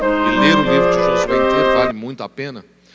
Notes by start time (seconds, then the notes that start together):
0.00 G#3 D#4 C5
0.34 G3
0.63 F3 G#4 D5
0.96 B4
1.26 C4 G4 C5 D#5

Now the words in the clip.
e ler o livro de Josué inteiro, vale muito a pena.